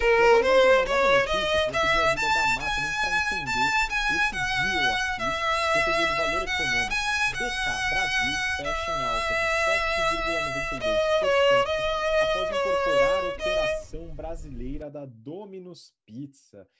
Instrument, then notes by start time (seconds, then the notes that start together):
violin
0.00 A#4
0.42 C5
0.86 C#5
1.26 D#5
1.73 E5
2.16 A5
2.60 G#5
3.46 A5
3.89 G#5
4.32 F#5
5.19 E5
6.46 F#5
6.90 G#5
7.34 F#5
8.64 E5
10.81 D#5
11.23 C#5
11.65 D#5
12.51 C#5
13.39 D#5